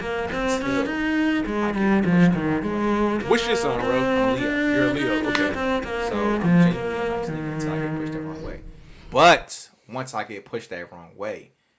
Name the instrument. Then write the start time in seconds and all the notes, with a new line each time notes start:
cello
0.00 A#3
0.32 C4
0.61 C#4
0.85 D#4
1.46 G#3
1.74 G3
2.05 F3
2.34 D#3
2.62 G#3
3.21 A#3
3.80 C4
4.37 D4
4.97 D#4
5.24 D4
5.54 C4
5.84 A#3
6.11 G#3
6.42 F3
6.71 A#3
7.27 D#3